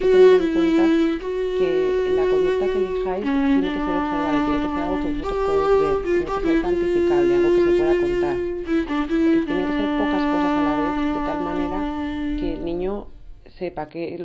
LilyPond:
\new Staff \with { instrumentName = "viola" } { \time 4/4 \tempo 4 = 149 fis'4 e'2 fis'4~ | fis'1 | cis'4 d'2.~ | d'4 g'2 f'8 g'8 |
e'8 f'2.~ f'8~ | f'4. e'8 d'8 e'4 d'8~ | d'1~ | d'1 | }